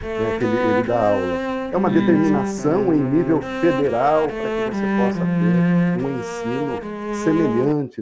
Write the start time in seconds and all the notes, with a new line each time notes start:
0.02 A3
0.41 B3
0.86 C4
1.74 G3
2.57 C3
3.41 C4
3.86 A#3
4.29 A3
4.71 G3
5.14 F3
5.99 A#3
6.82 G#3